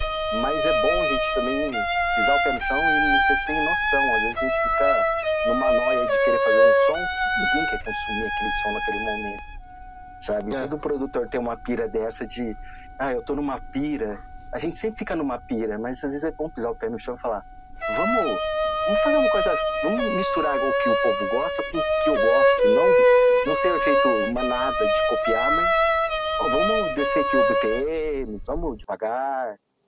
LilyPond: \new Staff \with { instrumentName = "violin" } { \time 4/4 \tempo 4 = 69 dis''2 f''4 g''4 | gis''4 e''4 dis''4 cis''4 | fis''4 gis''2 fis''4~ | fis''1~ |
fis''1~ | fis''8 e''8 dis''2 cis''4~ | cis''4 dis''8 cis''8 b'4 cis''4 | dis''4 e''4 dis''4 cis''4 | }